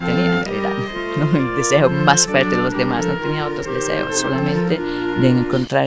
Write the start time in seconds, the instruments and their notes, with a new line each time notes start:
0.00 cello F3, clarinet C4, viola A4, oboe F5
0.44 cello G3, clarinet G4, viola A#4, oboe D#5
0.87 cello A3, clarinet F4, viola C5
1.37 cello A#3, oboe D5
1.58 viola A#4
1.78 cello F3, viola A4, oboe C5
2.26 cello F#3, clarinet D4, oboe D5
2.70 cello G3, viola G4, oboe A#4
2.96 cello F3, viola A4
3.17 cello D#3, clarinet F4, viola A#4
3.39 cello D3
3.63 cello D#3, clarinet G4, oboe C5
4.09 cello C3, clarinet D#4, viola A4
4.21 viola G4
4.31 cello F3, clarinet C4, viola A4
4.53 clarinet F4, oboe A#4
4.65 clarinet D#4
4.74 cello A#2, clarinet D4, viola F4